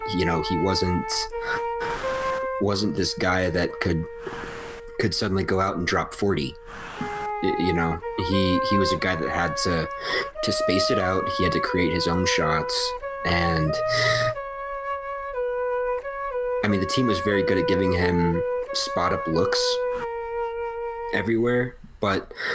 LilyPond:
\new Staff \with { instrumentName = "flute" } { \time 4/4 \tempo 4 = 90 a'2 ais'4 c''4 | ais'1~ | ais'2~ ais'8 gis'4. | ais'8 c''4 cis''2 dis''8~ |
dis''8 cis''4 b'2 cis''8~ | cis''8 dis''4 cis''4. b'4 | cis''8 b'8 cis''4 b'4 a'8 b'8 | cis''4 b'4 ais'2 | }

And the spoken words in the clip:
You know, he wasn't wasn't this guy that could could suddenly go out and drop 40 you know he he was a guy that had to to space it out. He had to create his own shots. And i mean the team was very good at giving him spot up looks everywhere but